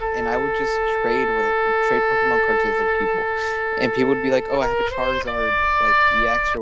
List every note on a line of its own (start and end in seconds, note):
0.00 4.60 A4
4.60 4.90 A#4
4.90 5.23 C5
5.26 6.57 D5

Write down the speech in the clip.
and I would just trade with trade Pokemon cards with other people, and people would be like, "Oh, I have a Charizard like EX or